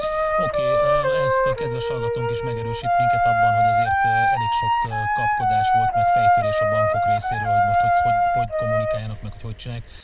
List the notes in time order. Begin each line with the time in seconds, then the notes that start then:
0.00 D#5
0.52 D5
1.03 C5
1.56 A#4
2.82 F5
3.84 G5
4.35 A#5
4.90 G#5
5.39 F#5
5.92 F5
6.42 D#5
6.93 F5
7.21 F#5
7.32 G#5
7.44 F5
8.49 D#5